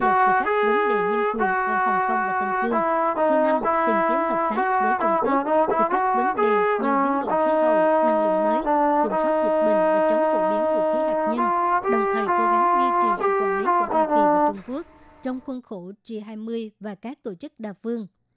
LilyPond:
\new Staff \with { instrumentName = "trombone" } { \time 4/4 \tempo 4 = 132 fis'4 gis'2 fis'4~ | fis'2 e'4 dis'4 | e'2 fis'4 e'8 cis'8 | dis'8 e'8 fis'4 gis'4 cis'4 |
dis'2. d'4 | dis'1~ | dis'4 f'4 g'4 f'4~ | f'4 g'4 f'8 dis'8 d'4 | }